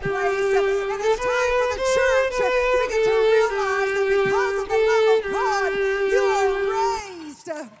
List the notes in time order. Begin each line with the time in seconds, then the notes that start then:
0.02 G4
1.02 A4
1.17 B4
1.77 C5
2.30 B4
2.91 A4
3.49 G4
4.69 A4
5.22 G4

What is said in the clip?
place. And it's time for the church to begin to realize that because of the love of God, you are raised.